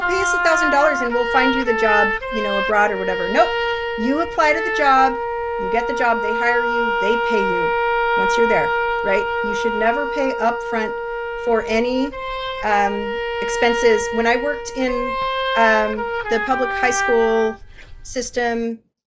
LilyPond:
\new Staff \with { instrumentName = "oboe" } { \time 4/4 \tempo 4 = 109 f'2 ais'4 a'4 | c''4 ais'2. | a'4 ais'2.~ | ais'1~ |
ais'1~ | ais'2 c''4 ais'4~ | ais'2. c''4~ | c''4 ais'8 gis'8 g'2 | }